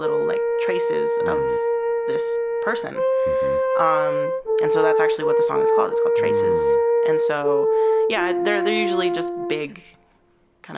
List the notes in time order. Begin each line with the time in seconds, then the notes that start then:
0.00 A#4
2.93 C5
4.45 A4
5.20 A#4
5.52 A4
5.89 A#4
7.41 A4
8.16 F4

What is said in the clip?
little like traces of hmm. this person um, and so that's actually what the song is called. It's called Traces. And so, yeah, they're they're usually just big, kind